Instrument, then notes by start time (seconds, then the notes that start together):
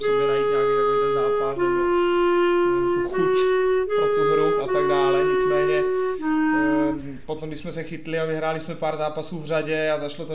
clarinet
0.00 G#4
1.56 F4
3.10 F#4
3.86 G#4
4.65 F#4
6.18 D#4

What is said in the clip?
sobě najít nějaký takový ten zápal nebo eh, tu chuť pro tu hru a tak dále, nicméně potom, když jsme se chytli a vyhráli jsme pár zápasů v řadě a zašlo to